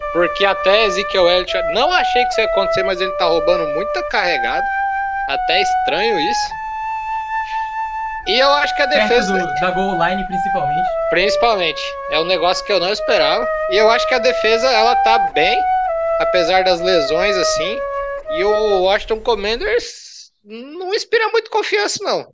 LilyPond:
\new Staff \with { instrumentName = "flute" } { \time 4/4 \tempo 4 = 102 d''2~ d''8 e''8 fis''4 | e''4 d''2 g''4~ | g''4 fis''4 gis''4 a''4~ | a''2 fis''2~ |
fis''4. g''8 fis''8 e''8 d''8 cis''8~ | cis''2 dis''2 | e''4 g''4 fis''4 e''4 | fis''8 e''8 dis''4 cis''4 dis''4 | }